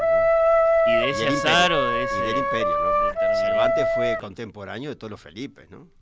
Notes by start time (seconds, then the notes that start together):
0.00 E5
1.01 C#5
2.59 D5
3.15 E5